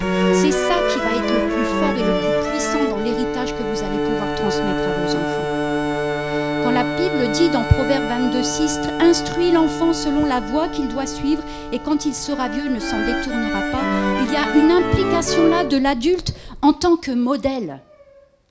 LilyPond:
<<
  \new Staff \with { instrumentName = "violin" } { \time 4/4 \tempo 4 = 122 cis''4 d''4 e''8 d''8 cis''4 | d''4 e''4 fis''2~ | fis''1~ | fis''1~ |
fis''1~ | fis''1~ | fis''2 g''4 fis''4 | e''8 fis''16 g''16 fis''4 e''4 d''4 | }
  \new Staff \with { instrumentName = "violin" } { \time 4/4 ais'4 b'2 a'4~ | a'1~ | a'1~ | a'1~ |
a'1~ | a'1~ | a'1 | b'4 a'4. g'8 fis'4 | }
  \new Staff \with { instrumentName = "viola" } { \time 4/4 fis'2 e'2 | d'4. cis'8 d'2~ | d'1~ | d'1~ |
d'1~ | d'1~ | d'2 e'4 d'4~ | d'2 cis'4 a4 | }
  \new Staff \with { instrumentName = "cello" } { \time 4/4 fis4 b8 a8 gis4 a8 g8 | fis8 d8 a4 d2~ | d1~ | d1~ |
d1~ | d1~ | d4 d'4 cis'4 d'4 | g4 a4 a,4 d4 | }
>>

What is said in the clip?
C'est ça qui va être le plus fort et le plus puissant dans l'héritage que vous allez pouvoir transmettre à vos enfants. Quand la Bible dit dans Proverbe 22, 6, Instruis l'enfant selon la voie qu'il doit suivre, et quand il sera vieux, ne s'en détournera pas, il y a une implication là de l'adulte en tant que modèle.